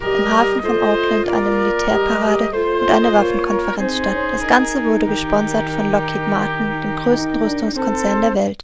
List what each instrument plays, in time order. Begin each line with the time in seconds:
0.00 tuba G3, viola G4, oboe A#4, flute D#5
0.62 tuba A3, viola F4, oboe C5
1.26 tuba A#3, oboe A#4, flute D5
1.89 tuba G3, viola G4, flute D#5
2.50 tuba A3, viola F4, oboe C5, flute C5
3.00 flute D#5
3.12 tuba A#3, flute C#5
3.49 oboe A#4
3.76 tuba C4, viola D#4, oboe G#4, flute C5
4.11 tuba C#4
4.40 tuba D#4, flute A#4
5.05 tuba D#3, oboe G4
7.12 tuba D#4
7.44 tuba D4
7.74 tuba C4, oboe A4, flute C5